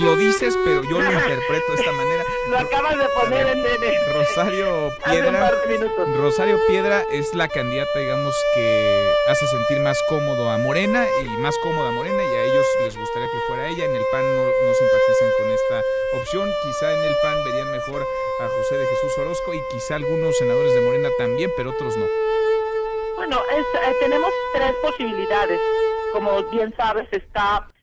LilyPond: \new Staff \with { instrumentName = "violin" } { \time 4/4 \tempo 4 = 72 g'8 fis'8 b'2~ b'8 cis''8 | d''2 cis''4 a'4~ | a'4 d''2.~ | d''4 c''8 ais'4 c''4 ais'8~ |
ais'8 c''2. d''8~ | d''4. c''2~ c''8 | b'2 a'2 | b'2 a'2 | }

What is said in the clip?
lo dices, pero yo lo interpreto de esta manera. lo acabas de poner en, en, Rosario Piedra. Rosario Piedra es la candidata, digamos, que hace sentir más cómodo a Morena y más cómoda a Morena y a ellos les gustaría que fuera ella. En el PAN no, no simpatizan con esta opción. Quizá en el PAN verían mejor a José de Jesús Orozco y quizá algunos senadores de Morena también, pero otros no. Bueno, es, eh, tenemos tres posibilidades. Como bien sabes, está